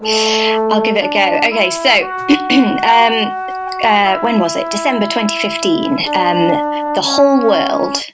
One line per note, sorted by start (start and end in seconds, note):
0.00 1.00 A3
1.00 1.50 D4
1.50 2.00 E4
2.00 4.00 F#4
4.03 6.03 E4
6.04 7.01 D4
7.01 8.01 C#4